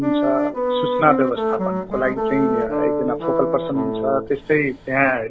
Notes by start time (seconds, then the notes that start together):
0.00 D4
0.53 B3
1.04 C4
1.35 A3
1.58 F#3
1.89 G#3
2.14 A3
2.68 D3
3.19 E3
3.72 A2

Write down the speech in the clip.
हुन्छ सूचना व्यवस्थापनको लागि चाहिँ एकजना फोकल पर्सन हुन्छ त्यस्तै त्यहाँ